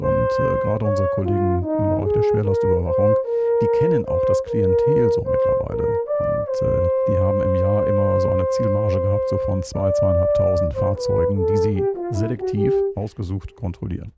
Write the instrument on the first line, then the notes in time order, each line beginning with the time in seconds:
horn
0.01 C5
0.81 C#5
1.24 F4
1.61 D#4
2.01 G#4
2.43 A#4
2.85 C5
3.24 A#4
4.05 C5
4.46 A#4
5.24 C5
5.69 A#4
6.06 D5
6.47 C5
9.73 D5
10.74 C5
10.95 B4
11.35 A4
11.74 G4
11.95 F4
12.13 E4
12.39 F#4
12.56 G4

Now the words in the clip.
Und äh, gerade unsere Kollegen im Bereich der Schwerlastüberwachung, die kennen auch das Klientel so mittlerweile. Und äh, die haben im Jahr immer so eine Zielmarge gehabt, so von zwei, zweieinhalbtausend Fahrzeugen, die sie selektiv ausgesucht kontrollieren.